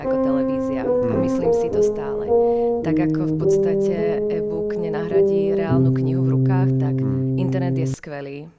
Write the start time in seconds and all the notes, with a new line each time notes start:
0.03 C4
0.84 B3
1.14 C4
1.42 A#3
1.72 G#3
2.27 A#3
2.83 D#3
3.42 G3
3.95 G#3
5.11 G3
5.69 C3